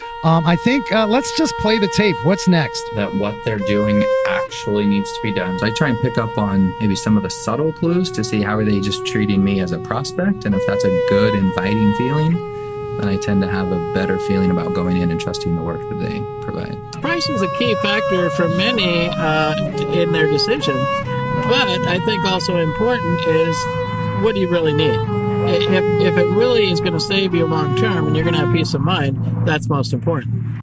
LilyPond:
\new Staff \with { instrumentName = "violin" } { \time 4/4 \tempo 4 = 67 ais'1 | c''4 ais'2.~ | ais'8. fis'2. b'16~ | b'8. ais'4 gis'2~ gis'16~ |
gis'2. cis''4~ | cis''4 dis''4 gis'4 cis''8 b'8~ | b'8 ais'8 b'2~ b'8 a'8 | gis'2~ gis'8 fis'4 f'8 | }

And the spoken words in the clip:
Um, I think uh, let's just play the tape. What's next? that what they're doing actually needs to be done. So I try and pick up on maybe some of the subtle clues to see how are they just treating me as a prospect, and if that's a good, inviting feeling, then I tend to have a better feeling about going in and trusting the work that they provide. Price is a key factor for many uh, in their decision, but I think also important is what do you really need? If if it really is going to save you long term and you're going to have peace of mind, that's most important.